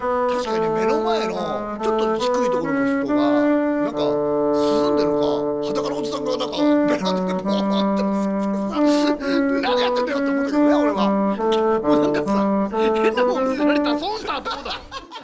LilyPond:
\new Staff \with { instrumentName = "bassoon" } { \time 4/4 \tempo 4 = 137 b4 a2 gis4 | a4 b4 cis'4 d'4~ | d'4 d2.~ | d2. d'4 |
fis4 g2. | d'4 cis'4 b4 cis'4 | d'4 g4 a4 d4 | g4 a4 b8 c'8 d'4 | }